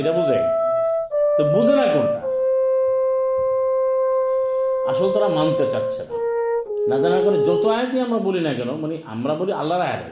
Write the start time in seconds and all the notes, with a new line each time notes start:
0.00 E5
1.11 D5
2.22 C5
6.09 A#4
6.66 G#4